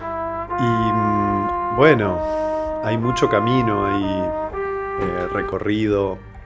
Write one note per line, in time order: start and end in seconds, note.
0.00 0.49 E4
0.49 2.00 F4
2.00 3.01 D#4
3.01 4.01 F4
4.01 4.51 D#4
4.53 5.52 G4